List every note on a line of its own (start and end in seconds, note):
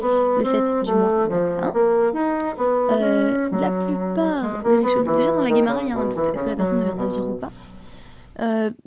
0.00 0.42 B3
0.42 0.85 C4
0.85 1.28 A3
1.28 1.71 F3
1.73 2.12 A#3
2.12 2.56 D#4
2.57 2.99 B3
2.99 3.50 C#4
3.50 4.37 F#3
4.41 4.63 G#3
4.63 4.81 A#3
4.81 5.03 B3
5.05 5.47 E3
5.47 5.67 D#3
5.67 5.88 C#3
5.93 6.15 B2
6.15 6.33 E3
6.33 6.55 C#3
6.57 6.95 F#3
6.95 7.38 B2